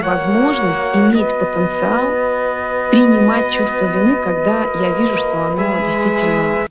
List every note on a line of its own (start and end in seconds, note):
0.00 1.11 A#3
0.00 5.57 F#4
0.00 1.11 C#5
0.00 1.13 F#5
1.14 4.48 B3
1.14 6.67 B4
1.14 5.57 D#5
4.48 5.56 A#3
5.56 6.67 G#3
5.56 6.67 G#4
5.56 6.67 E5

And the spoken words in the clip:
возможность иметь потенциал принимать чувство вины, когда я вижу, что оно действительно в